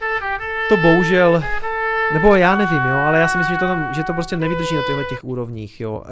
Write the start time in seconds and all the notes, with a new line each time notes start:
0.00 A4
0.20 G4
0.38 A4
1.41 G#4
1.61 A4
2.41 F#4
4.40 B4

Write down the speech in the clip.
to bohužel nebo já nevím, jo, ale já si myslím, že to, tam, že to prostě nevydrží na těchto těch úrovních, jo.